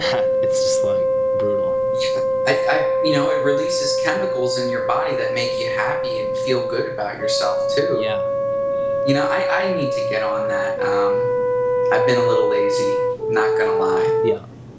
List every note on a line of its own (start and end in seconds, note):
0.00 7.18 C5
7.18 10.77 C#5
10.77 13.17 B4
13.19 14.38 A4